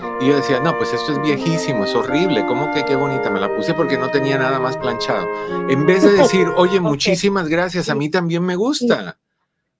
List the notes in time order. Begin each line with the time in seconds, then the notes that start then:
0.00 A#3 F4 A#4 D5
1.35 C4 D#4 A4 D#5
1.74 G4
2.07 D4 F4 F5
2.71 A#3 A#4
3.10 G#3
3.43 G3 D#4 D#5
3.76 F3 G#4
4.11 D#3 G4
4.80 G#3 G#4 C5
5.47 F3 C#4 C#5
5.84 D#4
6.14 C#3 F4 A#4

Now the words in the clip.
Y yo decía, no, pues esto es viejísimo, es horrible. ¿Cómo que qué bonita? Me la puse porque no tenía nada más planchado. En vez de decir, oye, muchísimas gracias, a mí también me gusta.